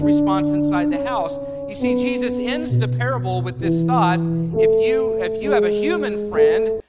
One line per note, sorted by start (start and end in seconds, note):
0.00 0.90 D4
0.90 1.80 C#4
1.80 2.70 B3
2.70 3.60 B2
3.60 4.51 E3
4.53 5.42 A3
5.42 6.33 G#3
6.33 6.79 A3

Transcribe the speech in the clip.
response inside the house. You see, Jesus ends the parable with this thought if you, if you have a human friend